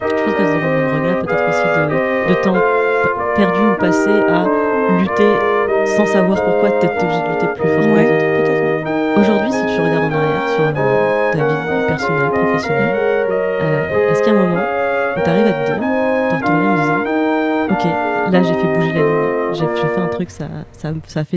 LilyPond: <<
  \new Staff \with { instrumentName = "trumpet" } { \time 4/4 \tempo 4 = 95 dis''2 f''4 dis''4 | f''4 d''4 ais'4 c''4 | d''4 dis''4 f''2 | dis''2 g''4 gis''4 |
g''4 gis''4 fis''4 f''8 dis''8 | f''8 fis''8 dis''2 f''4 | g''4 gis''4 f''4 g''4 | f''4 dis''2 d''4 | }
  \new Staff \with { instrumentName = "horn" } { \time 4/4 ais'4 c''4 d''4 c''4~ | c''4 ais'4 g'4 a'4 | ais'2 c''4 ais'8 gis'8 | g'2 ais'4 gis'4 |
ais'4 c''4 ais'4 gis'4 | cis''2 c''4 cis''4~ | cis''4 c''4 ais'2~ | ais'8 gis'8 g'4 f'2 | }
  \new Staff \with { instrumentName = "trombone" } { \time 4/4 g'2 gis'4 g'4 | f'2 dis'2 | f'4 dis'2 d'4 | ais2 dis'2 |
cis'4 dis'4 cis'8 dis'8 f'4 | ais'2 gis'2 | ais'4 dis'4 f'4 dis'4 | d'4 dis'4 c'4 ais4 | }
  \new Staff \with { instrumentName = "tuba" } { \time 4/4 dis'8 d'8 c'4 b4 c'8 ais8 | a4 ais4 dis'4 d'8 c'8 | ais8 gis8 g4 gis4 ais4 | dis2 dis'8 cis'8 c'4 |
ais4 gis4 ais8 c'8 cis'8 c'8 | ais8 gis8 fis4 gis4 cis'4 | ais4 c'4 d'4 dis'4 | ais4 c'4 a4 ais4 | }
>>